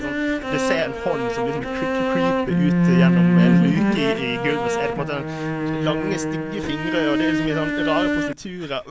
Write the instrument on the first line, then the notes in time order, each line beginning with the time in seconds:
cello
0.00 D4
0.42 C4
0.79 A#3
1.63 C4
2.48 F3
3.75 G3
3.96 A3
4.16 A#3
4.96 D#3
6.66 D#4
7.48 D4